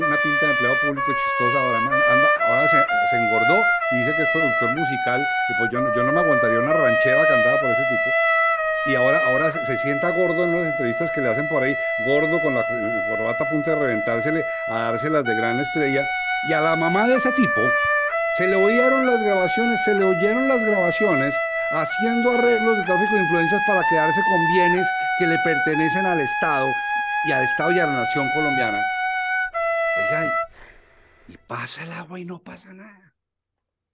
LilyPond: \new Staff \with { instrumentName = "trumpet" } { \time 4/4 \tempo 4 = 63 d''4 cis''4 d''8 e''8 f''4 | e''4 fis''4 d''4 dis''4 | e''4 dis''4 e''2~ | e''1 |
fis''2 d''4 e''4 | fis''4 e''2 fis''4 | gis''4 a''4 fis''4 gis''4~ | gis''4 fis''2 e''4 | }